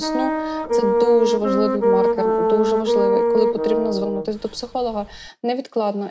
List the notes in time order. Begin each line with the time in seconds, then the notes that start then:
0.00 D#4
0.68 A#3
1.43 C4
1.80 A#3
2.15 A3
2.84 A#3
3.54 D#3